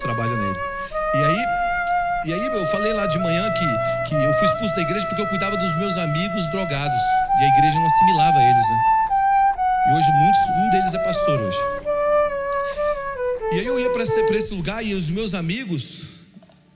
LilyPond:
\new Staff \with { instrumentName = "flute" } { \time 4/4 \tempo 4 = 132 cis''2 dis''4 f''4~ | f''4 dis''2 e''4~ | e''4 dis''4 e''2~ | e''2. fis''4 |
g''4 a''4 g''4 a''4 | g''4 fis''4 g''4 fis''4 | e''8 d''8 cis''4 d''4 cis''4 | d''8 cis''8 b'8 a'8 b'4 a'4 | }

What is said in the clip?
trabalha nele. E aí, e aí eu falei lá de manhã que, que eu fui expulso da igreja porque eu cuidava dos meus amigos drogados. E a igreja não assimilava eles, né? E hoje muitos, um deles é pastor hoje. E aí eu ia para esse, esse lugar e os meus amigos,